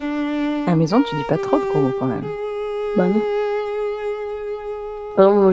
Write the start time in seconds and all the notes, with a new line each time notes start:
0.00 D4
0.89 A#4
1.33 G4
2.21 G#4